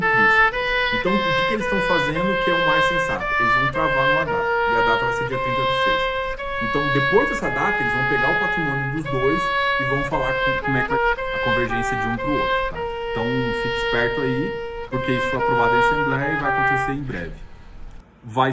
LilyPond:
\new Staff \with { instrumentName = "oboe" } { \time 4/4 \tempo 4 = 113 a'4 b'4 c''4 b'4 | c''2 d''4 c''4 | ais'2 c''2 | cis''2 gis'2~ |
gis'4 cis''2 c''4 | gis'8 ais'8 c''4 g'4 c''4 | ais'1 | c''4 ais'4. gis'8 g'4 | }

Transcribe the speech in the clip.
crise. Então, o que, que eles estão fazendo que é o mais sensato? Eles vão travar numa data, e a data vai ser dia 30 de 6. Então, depois dessa data, eles vão pegar o patrimônio dos dois e vão falar com, como é que vai a convergência de um para o outro, tá? Então fique esperto aí, porque isso foi aprovado em Assembleia e vai acontecer em breve. Vai